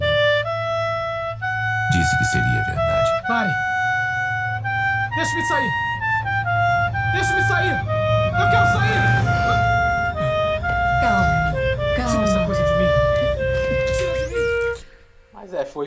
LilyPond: \new Staff \with { instrumentName = "clarinet" } { \time 4/4 \tempo 4 = 130 d''4 e''2 fis''4~ | fis''2 e''4 fis''4~ | fis''2 g''4 ais''4~ | ais''4 a''8 g''8 f''4 g''4~ |
g''4 dis''4 f''4 g''4 | f''2 dis''4 f''4~ | f''4 c''8 d''8 dis''4 d''4~ | d''4 c''2 ais'4 | }